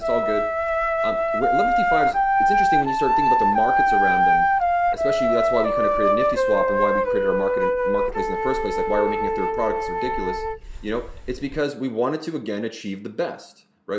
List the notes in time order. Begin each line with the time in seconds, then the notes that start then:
0.00 E5
1.41 F5
2.13 G5
2.84 A5
3.54 G5
4.59 F5
4.96 E5
5.64 D5
6.35 C5
7.04 B4
8.13 A4